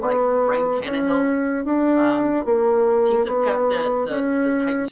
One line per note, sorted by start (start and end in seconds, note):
0.00 0.81 B3
0.85 1.64 C#4
1.64 2.45 D4
2.45 3.26 A#3
3.26 4.07 B3
4.09 4.88 C#4